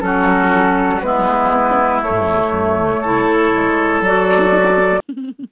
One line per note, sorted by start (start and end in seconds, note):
0.00 1.01 F#3
0.00 1.00 C#4
0.00 1.05 F#4
0.00 1.00 A4
1.01 2.02 G#3
1.01 2.03 B3
1.01 3.00 E4
1.01 2.01 B4
2.02 3.52 A3
2.02 3.03 A3
2.02 4.02 C#5
3.00 4.04 E4
3.00 5.00 A4
3.55 4.00 G#3
4.00 5.00 F#3
4.00 5.00 F#4
4.00 5.00 D5